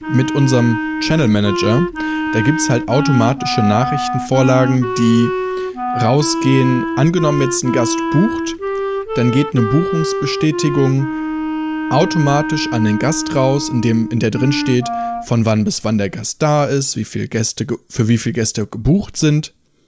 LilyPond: \new Staff \with { instrumentName = "clarinet" } { \time 4/4 \tempo 4 = 126 dis'2. f'4 | dis'2 cis'4 b4~ | b4 cis'4 fis'2 | b4 e'2 f'4 |
e'2 g'4 a'4 | g'2 f'4 dis'4~ | dis'1~ | dis'2 d'4 ais4 | }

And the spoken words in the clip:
Mit unserem Channel Manager. Da gibt es halt automatische Nachrichtenvorlagen, die rausgehen. Angenommen, jetzt ein Gast bucht, dann geht eine Buchungsbestätigung automatisch an den Gast raus, in, dem, in der drin steht, von wann bis wann der Gast da ist, wie viele Gäste, für wie viele Gäste gebucht sind.